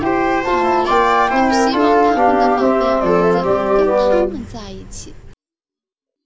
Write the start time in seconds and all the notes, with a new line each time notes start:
0.00 E4 G4 C5 G5
0.43 F4 A5
0.64 E4
0.85 A#3 F4 D5 G5
1.29 C4 E4 C5
1.50 A#4
1.72 D4 F4 A4 F5
2.15 B3 D4 G4
2.59 C4 E5
3.00 F3 A4 D5
3.22 E5
3.32 F5
3.42 G3 G4 D5
3.85 B3
4.11 F4